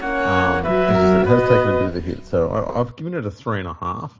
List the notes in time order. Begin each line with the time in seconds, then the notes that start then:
0.00 A#3 C#4 C#5 F#5
0.62 F#3 F#4 B4 E5
0.93 A#4
1.24 B3 B4 D#5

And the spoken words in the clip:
um, as you said, it has taken a bit of a hit. So I, have given it a three and a half.